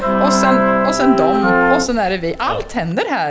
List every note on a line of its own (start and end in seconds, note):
0.00 1.41 C3
0.00 0.95 G3
0.00 1.40 E4
0.00 0.93 C5
0.97 1.90 C4
0.97 1.43 G4
1.41 1.88 F3
1.41 1.87 F4
1.41 1.89 A4